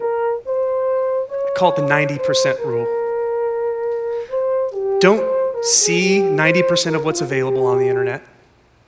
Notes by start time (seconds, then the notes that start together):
0.00 A#4
0.45 C5
1.28 C#5
2.15 C5
2.58 A#4
4.29 C5
4.72 G4
5.14 C5
5.54 A#4
5.81 G#4
6.00 G4
6.41 C5
6.85 A#4
7.08 F4
7.28 G4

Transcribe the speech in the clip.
I call it the 90% rule. Don't see 90% of what's available on the internet,